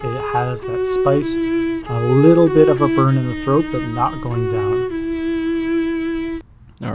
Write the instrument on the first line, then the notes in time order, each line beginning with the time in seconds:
viola
0.00 G#4
0.62 F#4
1.21 E4
1.85 G#4
2.46 F#4
2.78 E4
3.06 D#4
4.31 F#4
4.90 E4